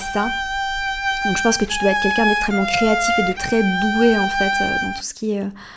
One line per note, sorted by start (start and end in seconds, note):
0.00 1.67 G5
1.69 2.50 G#5
2.50 3.33 F5
3.36 5.00 G5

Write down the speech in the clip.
ça. Donc, je pense que tu dois être quelqu'un d'extrêmement créatif et de très doué, en fait, euh, dans tout ce qui est